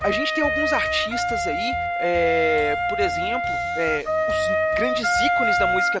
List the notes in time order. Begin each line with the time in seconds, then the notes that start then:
0.00 D#5
1.10 F5
4.05 D#5
5.02 F5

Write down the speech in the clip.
A gente tem alguns artistas aí, é, por exemplo, é, os grandes ícones da música